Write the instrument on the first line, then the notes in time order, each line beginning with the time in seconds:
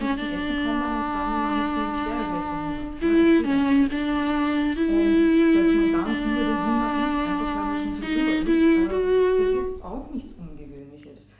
viola
0.00 C#4
0.17 D4
3.01 E4
3.44 C#4
3.91 D4
4.76 E4
6.05 D4
8.02 D#4
8.46 E4
8.90 F#4